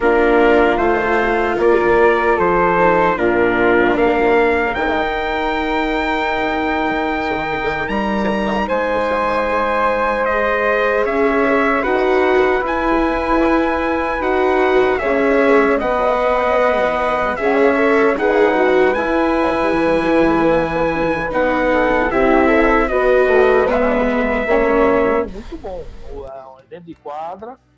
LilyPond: <<
  \new Staff \with { instrumentName = "trumpet" } { \time 4/4 \tempo 4 = 76 ais'4 c''4 d''4 c''4 | ais'4 f''4 g''2~ | g''2 ais''4 gis''4~ | gis''4 dis''4 e''4 fis''4 |
gis''2 fis''4 e''4 | fis''2 e''4 fis''4 | gis''2. fis''4 | e''4 dis''4 e''2 | }
  \new Staff \with { instrumentName = "flute" } { \time 4/4 f'2 ais'4 a'4 | f'4 ais'2.~ | ais'2. c''4~ | c''2 cis''4 b'4~ |
b'2. cis''4 | dis''2 cis''4 b'4~ | b'2.~ b'8 a'8 | g'8 a'8 b'2 cis''4 | }
  \new Staff \with { instrumentName = "viola" } { \time 4/4 d'4 f'2~ f'8 dis'8 | d'2 dis'2~ | dis'1~ | dis'4 gis'2 fis'4 |
e'2 fis'4 gis'4 | b'2 gis'8 a'8 gis'8 fis'8 | e'2. dis'4 | e'4 fis'4 b4 cis'4 | }
  \new Staff \with { instrumentName = "bassoon" } { \time 4/4 ais4 a4 ais4 f4 | ais,4 ais4 dis'2~ | dis'2 g4 gis4~ | gis2 cis'4 dis'4 |
e'2 dis'4 cis'4 | b2 cis'4 dis'4 | e'4 e2 b4 | c'4 b8 a8 gis4 ais4 | }
>>